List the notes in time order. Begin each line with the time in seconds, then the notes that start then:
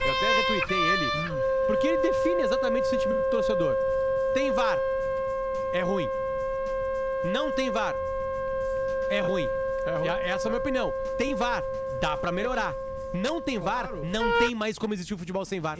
0.00 C5
0.68 D5
1.29 C5
14.19 A#4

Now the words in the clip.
Eu até retuitei ele. Hum. Porque ele define exatamente o sentimento do torcedor. Tem VAR. É ruim. Não tem VAR. É ruim. É ruim. A- Essa é a minha opinião. Tem VAR. Dá pra melhorar. Não tem Claro. VAR, não tem mais como existir o futebol sem VAR.